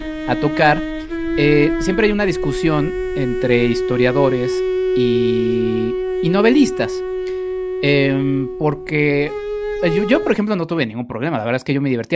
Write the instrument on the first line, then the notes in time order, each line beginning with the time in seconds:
viola
0.00 D#4
1.09 E4
2.18 F#4
9.26 G#4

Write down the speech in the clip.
tocar. Eh, siempre hay una discusión entre historiadores y, novelistas, em, porque yo, yo, por ejemplo, no tuve ningún problema, la verdad es que yo me divertí.